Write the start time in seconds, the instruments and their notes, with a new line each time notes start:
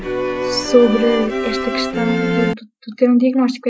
0.00 cello B2, viola D4, violin F#4 B4
0.65 cello B3, violin G4 D5
1.28 viola C4, cello C4, violin E5
1.92 cello F3, violin A4 F5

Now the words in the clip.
sobre esta questão do, do, de ter um diagnóstico.